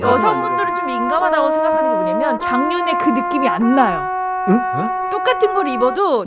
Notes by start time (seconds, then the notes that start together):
0.02 F4
1.19 D#4
2.39 F4
3.61 F#4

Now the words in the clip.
여성분들은 좀 민감하다고 생각하는 게 뭐냐면 작년에 그 느낌이 안 나요. 응? 에? 똑같은 걸 입어도